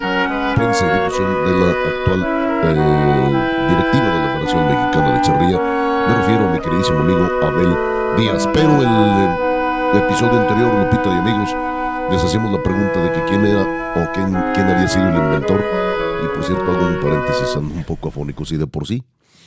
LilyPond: <<
  \new Staff \with { instrumentName = "flute" } { \time 4/4 \tempo 4 = 109 fis''4 f''4 dis''2 | e''4 fis''4 g''2 | fis''4 g''4 fis''2 | dis''2. e''8 fis''8 |
g''4 fis''2.~ | fis''2. gis''4~ | gis''2 fis''4 e''4 | dis''4 cis''2 dis''4 | }
  \new Staff \with { instrumentName = "oboe" } { \time 4/4 ais'8 b'8 cis''4 b'2~ | b'8 ais'8 b'2.~ | b'2 cis''2 | b'1~ |
b'1~ | b'1~ | b'2 gis'4. ais'8 | b'2 ais'4 b'4 | }
  \new Staff \with { instrumentName = "clarinet" } { \time 4/4 cis'4. fis'2~ fis'8 | e'4 fis'4 e'2 | d'2 cis'2 | fis'2. e'4~ |
e'4 dis'2.~ | dis'2. e'4~ | e'2 dis'4 e'8 fis'8 | gis'2 fis'2 | }
  \new Staff \with { instrumentName = "bassoon" } { \time 4/4 fis8 gis8 ais4 b2 | cis'4 dis'4 e'2 | b2 ais2 | b2 a4 g8 fis8 |
e4 b2.~ | b2. e4~ | e4 e'4 c'4 cis'4 | gis8 fis8 e8 cis8 fis4 b,4 | }
>>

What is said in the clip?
prensa y difusión de la actual eh, directiva de la Federación Mexicana de Charría. Me refiero a mi queridísimo amigo Abel Díaz. Pero el eh, episodio anterior, Lupita y amigos, les hacíamos la pregunta de que quién era o quién, quién había sido el inventor. Y por cierto, hago un paréntesis, ando un poco afónico, sí, de por sí.